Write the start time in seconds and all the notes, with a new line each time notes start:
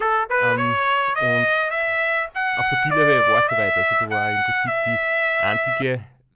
0.00 A4
0.29 B4
0.57 C#5
1.15 D#5
1.70 E5
2.34 F#5
2.90 D5
3.48 E5
4.10 F#5
4.67 E5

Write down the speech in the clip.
Ähm, und auf der Billerhöhe war es soweit. Also da war im Prinzip die einzige